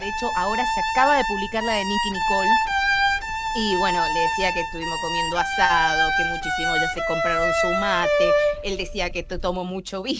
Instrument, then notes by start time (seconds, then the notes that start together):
violin
0.00 A5
1.59 A#5
2.14 A5
2.66 G5
3.21 A5
4.80 A#5
5.34 G5
6.41 F#5
6.97 E5
8.02 D5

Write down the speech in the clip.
De hecho, ahora se acaba de publicar la de Nicky Nicole y bueno, le decía que estuvimos comiendo asado, que muchísimos ya se compraron su mate, él decía que tomó mucho